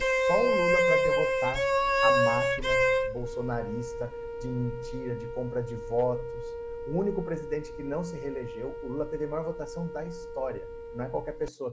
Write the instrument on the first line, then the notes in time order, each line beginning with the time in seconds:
violin
0.00 C5
1.55 C#5
2.62 C5
3.13 A#4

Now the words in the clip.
só o Lula para derrotar a máquina bolsonarista de mentira, de compra de votos. O único presidente que não se reelegeu, o Lula teve a maior votação da história. Não é qualquer pessoa